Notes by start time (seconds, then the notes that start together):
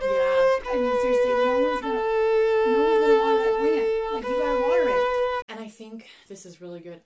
0.00 C5
0.64 B4
1.81 A4
4.22 B4